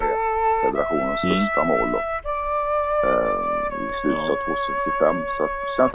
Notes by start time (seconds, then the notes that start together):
0.00 A4
0.74 E5
2.24 D5
3.69 C#5